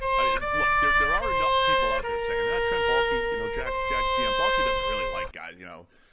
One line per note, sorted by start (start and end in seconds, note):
0.00 0.40 C5
0.40 1.21 D5
1.21 2.02 C5
2.03 3.64 A#4
3.64 5.27 C5